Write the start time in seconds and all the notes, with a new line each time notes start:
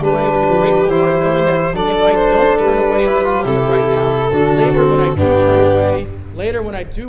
0.00 G3 D4 G4 B4
0.48 F3
0.87 E3 E4 C5
1.72 F#3 D4 A4 D5
2.14 C5
2.58 G3 B4
2.99 E4 G4
3.24 F4
3.44 C3 E4 A4
4.31 D3 D4 F#4
4.75 C4
5.14 G2 B3 D4 G4